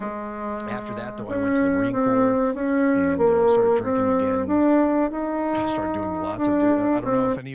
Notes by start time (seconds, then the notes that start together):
0.00 G#3
1.29 C#4
1.92 C4
2.54 C#4
3.17 A#3
3.83 C4
4.47 D4
5.10 D#4
6.37 D4
7.04 C4